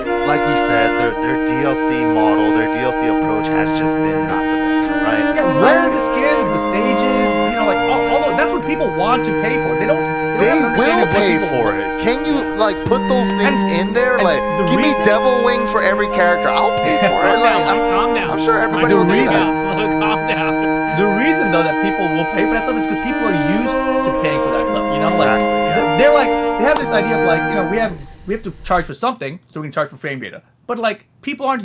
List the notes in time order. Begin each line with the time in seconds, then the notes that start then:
0.00 D4 F4 A#4 F5
1.09 D#4 G5
3.22 D#3
4.32 D#4
4.85 D4
5.35 C4 C5
5.93 A#3
6.46 G#3 F5
7.53 A#3 D4 A#4
8.60 D#3 D#4 G5
10.78 D#4
12.86 G3 A#5
13.95 G#3 C5 G#5
16.10 F5
17.15 A#3 D4 A#4
18.21 D#3 D#4 G5
21.46 D#4
23.07 D4
23.62 C4 C5
24.14 A#3
24.66 G#3 F5
25.73 A#3 D4 A#4
26.80 D#3 A#3 G5